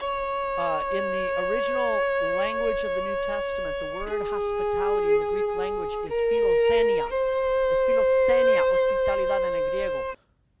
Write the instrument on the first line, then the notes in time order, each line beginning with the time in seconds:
violin
0.00 C#5
4.07 G#4
6.09 A#4
7.10 C5